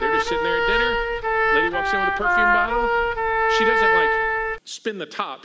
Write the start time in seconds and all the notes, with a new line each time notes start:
0.00 A4
0.25 A#4
1.22 A4
1.72 G4
2.22 F4
2.68 A#4
3.15 A4